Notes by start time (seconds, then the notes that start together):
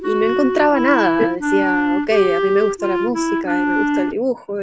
0.00 F#4
0.71 E4
1.38 D4
2.08 G4
2.78 F4
3.11 E4
3.43 D4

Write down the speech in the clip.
y no encontraba nada. Decía, ok, a mí me gusta la música y me gusta el dibujo